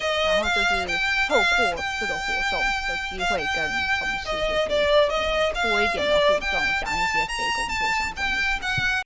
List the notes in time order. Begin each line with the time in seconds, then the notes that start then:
0.00 D#5
0.42 F5
0.88 G5
1.29 F5
1.76 G5
3.18 F5
3.38 G5
4.25 D#5
4.69 D5
5.09 D#5
5.54 F5
5.97 D5
6.41 G5
6.85 A5
7.28 A#5
7.68 A5
8.16 G5
8.61 F#5